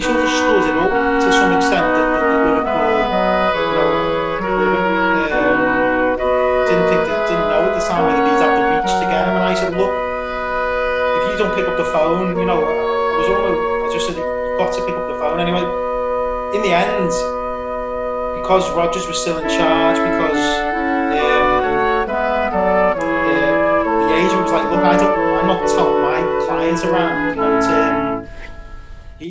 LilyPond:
<<
  \new Staff \with { instrumentName = "flute" } { \time 4/4 \tempo 4 = 68 b'4 fis''4 dis''4 e''8 dis''8 | cis''2 b'4 dis''4 | e''4 fis''4. e''8 dis''4~ | dis''2 cis''2 |
dis''1~ | dis''2 e''4 fis''4~ | fis''4 e''8 d''8 cis''8 d''8 cis''4 | d''8 cis''8 b'2 a'4 | }
  \new Staff \with { instrumentName = "oboe" } { \time 4/4 fis'2. b'4~ | b'4 ais'4 fis'4 b'4~ | b'4 cis''4 ais'4 b'4~ | b'2 cis''2 |
b'1~ | b'2 a'2 | d''8 cis''8 b'8 a'8 gis'4 a'4~ | a'2~ a'8 gis'8 e'4 | }
  \new Staff \with { instrumentName = "clarinet" } { \time 4/4 dis'4 cis'4 dis'8 cis'8 b4 | gis'4 fis'8 e'8 dis'4 fis'4 | gis'4 cis'4 fis'2~ | fis'1~ |
fis'1~ | fis'2 e'4 d'8 e'8 | fis'4 b4 e'2 | d'8 e'8 fis'4 e'8. d'16 cis'4 | }
  \new Staff \with { instrumentName = "bassoon" } { \time 4/4 b4 ais4 b8 ais8 gis8 fis8 | e4 fis4 b,4 b8 ais8 | gis4 ais4 fis4 b4~ | b2 ais2 |
b1~ | b2 cis'4 d'8 cis'8 | b8 a8 gis8 fis8 e4 a8 gis8 | fis8 e8 d4 e4 a,4 | }
>>